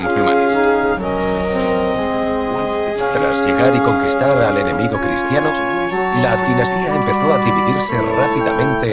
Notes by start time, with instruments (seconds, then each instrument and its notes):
0.00 bassoon C#4, saxophone F4, viola G#4, clarinet F5
0.50 saxophone D#4
0.97 bassoon F#3, saxophone C#4, viola A#4, clarinet D#5
1.48 saxophone C4
1.96 bassoon G#3, viola G#4
2.94 saxophone C#4, bassoon C#4, clarinet F5
4.92 saxophone F4, viola C#5, clarinet G#5
5.89 bassoon F#3, saxophone F#4, clarinet A5
6.87 bassoon G3, viola D5, clarinet B5
7.87 bassoon A3, saxophone E4, viola C#5
8.11 clarinet A5
8.38 clarinet G5